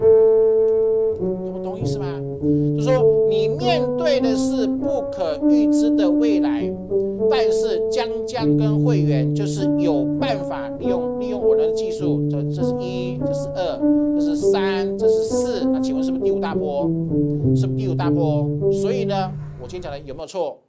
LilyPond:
\new Staff \with { instrumentName = "tuba" } { \time 4/4 \tempo 4 = 100 a2 fis4 cis4 | d4 a4 b4 c'4 | cis'4 d'2 fis8 g8 | a2 d2 |
d'4 cis'4 b4 a4 | d4 b4 cis'4 d'4 | g4 a8 b8 c'4 g8 fis8 | e8 d8 c4 d4 g4 | }